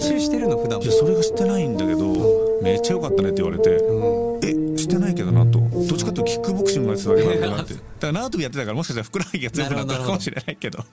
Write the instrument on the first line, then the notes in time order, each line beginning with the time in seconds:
tuba
0.00 D4
0.41 A#3
0.87 A3
1.33 A#3
1.74 D#4
2.20 A3
2.62 A#3
3.08 G3
3.56 A3
4.00 A#3
4.42 D#3
4.86 F3
5.28 A#2
5.74 F3
6.17 A#3
6.58 G3
7.06 A3